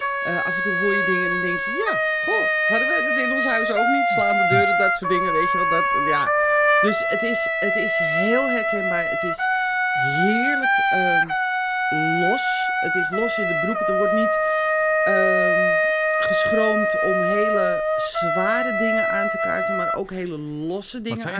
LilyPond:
\new Staff \with { instrumentName = "trumpet" } { \time 4/4 \tempo 4 = 96 cis''2. dis''4~ | dis''2 f''2 | cis''2 d''4 e''4~ | e''2. fis''4~ |
fis''4 g''4 fis''2~ | fis''4 e''4 dis''2~ | dis''1~ | dis''4 e''2. | }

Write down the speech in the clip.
Eh, af en toe hoor je dingen en dan denk je, ja, goh, hadden wij dat in ons huis ook niet? Slaan de deuren, dat soort dingen, weet je wel. Dat, ja. Dus het is, het is heel herkenbaar. Het is heerlijk ehm, los. Het is los in de broek. Er wordt niet ehm, geschroomd om hele zware dingen aan te kaarten, maar ook hele losse dingen aan te